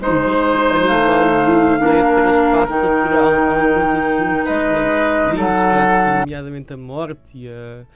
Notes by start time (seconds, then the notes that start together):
0.00 G#3 D#4 C5
0.87 A3 F5
1.77 A#3 D4 A#4
2.68 D#3 D#4 G5
4.44 G#3 B4 D#5
5.36 F#3 A4 F#5